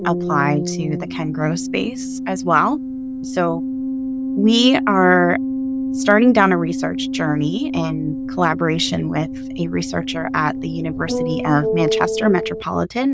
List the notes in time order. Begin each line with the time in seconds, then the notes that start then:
0.00 F3
1.05 C4
11.08 B3
11.59 A3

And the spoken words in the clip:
apply to the Ken CanGrow space as well. So, we are starting down a research journey in collaboration with a researcher at the University of Manchester Metropolitan